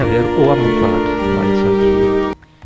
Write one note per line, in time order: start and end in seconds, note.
0.00 0.58 A#3
0.00 1.78 D4
0.00 1.17 F4
0.00 2.33 A#4
0.59 1.17 A3
1.17 2.33 G3
1.17 2.33 G4
1.78 2.33 D#4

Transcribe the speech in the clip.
haver o amontoado. Olha só que,